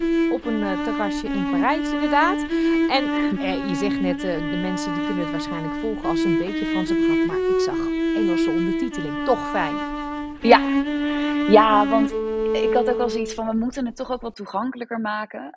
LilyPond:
\new Staff \with { instrumentName = "viola" } { \time 4/4 \tempo 4 = 144 e'4 d'2 cis'4 | d'2 e'4 d'4 | cis'2 d'2~ | d'2~ d'8 e'4 dis'8~ |
dis'8 e'4 fis'4 e'4.~ | e'4. d'2~ d'8~ | d'4 cis'4 d'2 | cis'4 a2. | }